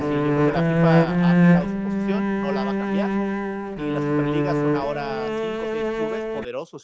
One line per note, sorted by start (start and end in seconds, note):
0.00 0.54 D3
0.54 1.08 E3
1.08 1.61 F3
1.62 3.76 G3
3.76 4.81 D3
4.81 6.42 A3